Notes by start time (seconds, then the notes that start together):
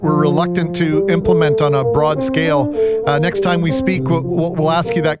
0.04 F3
0.91 G3
1.23 A3
1.82 A#3
2.15 C4
2.44 D4
2.73 A3
3.03 A#3
3.32 G3
3.68 C4
3.94 C3
4.23 F3
4.84 A#3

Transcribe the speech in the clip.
we're reluctant to implement on a broad scale. Uh, next time we speak, we'll, we'll, ask you that